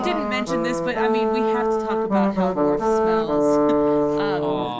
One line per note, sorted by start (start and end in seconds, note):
0.00 0.46 G#3
0.46 0.92 E3
0.94 2.09 A3
2.09 2.32 G3
2.35 2.54 F#3
2.54 2.78 D3
2.78 3.25 A3
3.26 4.66 D3